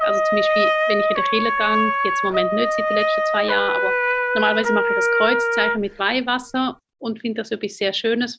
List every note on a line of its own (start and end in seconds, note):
0.00 1.15 D#5
1.15 2.30 C#5
2.33 3.48 D#5
3.48 4.63 B4
4.64 5.80 A#4